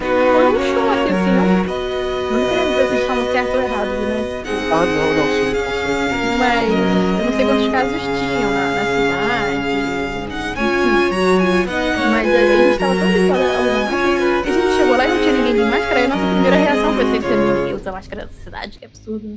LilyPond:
<<
  \new Staff \with { instrumentName = "violin" } { \time 4/4 \tempo 4 = 108 b'4 cis''2 dis''4~ | dis''1 | fis''2 f''2 | dis''2 f''2~ |
f''2~ f''8 fis''8 gis''4 | ais''8 gis''8 fis''4 gis''4 ais''4 | gis''2 fis''2 | f''4 dis''2 cis''4 | }
  \new Staff \with { instrumentName = "violin" } { \time 4/4 fis'2 ais'4 b'4~ | b'1 | gis'2. ais'4~ | ais'4 gis'2.~ |
gis'2. cis''4~ | cis''4 dis''8 cis''8 b'4 ais'4 | dis''4 cis''8 b'8 ais'4 gis'4~ | gis'4 ais'4 gis'8 fis'8 f'4 | }
  \new Staff \with { instrumentName = "viola" } { \time 4/4 dis'4 cis'4 fis'2~ | fis'1 | dis'2 cis'2~ | cis'4 c'4 cis'2~ |
cis'2~ cis'8 dis'8 f'4 | fis'8 f'8 dis'4 f'4 fis'4~ | fis'4 f'4 fis'4 dis'4 | cis'2 c'4 gis4 | }
  \new Staff \with { instrumentName = "cello" } { \time 4/4 b4 ais4 fis4 b4~ | b1 | c'2 cis'4 ais4 | fis4 gis4 cis2~ |
cis2. cis'4 | fis4 b8 ais8 gis4 fis4 | b4 cis'4 dis'4 c'4 | cis'4 fis4 gis4 cis4 | }
>>